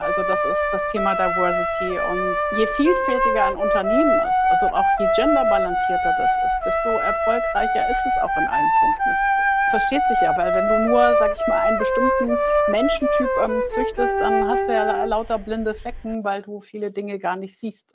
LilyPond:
\new Staff \with { instrumentName = "flute" } { \time 4/4 \tempo 4 = 127 d''2 e''2 | d''2 c''4. d''8 | e''4 fis''4 g''8 e''4. | fis''2 e''2 |
fis''4. g''8 a''4 g''4~ | g''4 fis''4 e''4 d''4 | e''4 c''4 d''4 e''8 d''8 | c''8 b'8 a'8 g'2~ g'8 | }